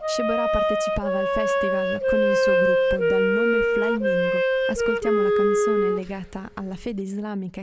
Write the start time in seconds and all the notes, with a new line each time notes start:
0.00 D#5
1.01 C#5
2.00 C5
2.98 A#4
4.00 C5
4.75 A#4
5.01 G#4